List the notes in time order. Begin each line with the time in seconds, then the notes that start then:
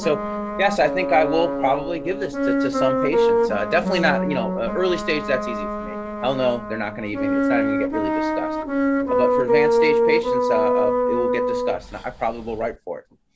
0.00 G#3
0.79 C#3
2.31 C#4
2.72 C4
3.11 A#3
3.48 G#3
3.83 F#3
4.66 G#3
7.12 C#4
7.91 D#4
8.66 C#4
9.06 B3
9.46 A#3
10.22 B3